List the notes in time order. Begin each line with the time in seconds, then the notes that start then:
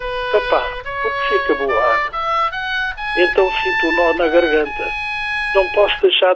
0.00 B4
0.84 C#5
1.68 D5
2.12 E5
2.51 F#5
2.97 G#5
3.36 A5
4.21 F#5
4.65 G#5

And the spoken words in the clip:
papá, por que se acabou a água? Então sinto um nó na garganta. Não posso deixar